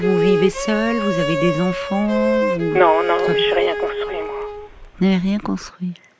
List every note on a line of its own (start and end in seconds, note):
0.00 0.52 G#4
0.53 2.08 C#5
2.08 2.58 C5
2.58 4.67 G#4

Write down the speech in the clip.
vous vivez seul, vous avez des enfants vous... Non, non, je n'ai rien construit moi. Vous n'avez rien construit?